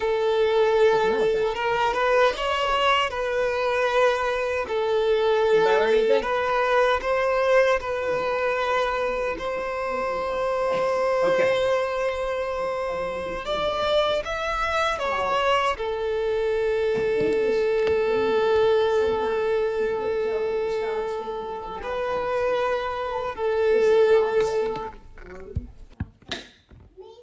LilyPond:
\new Staff \with { instrumentName = "violin" } { \time 4/4 \tempo 4 = 77 a'2 ais'8 b'8 cis''4 | b'2 a'2 | b'4 c''4 b'2 | c''1~ |
c''4~ c''16 d''4 e''4 cis''8.~ | cis''16 a'2.~ a'8.~ | a'1 | b'2 a'2 | }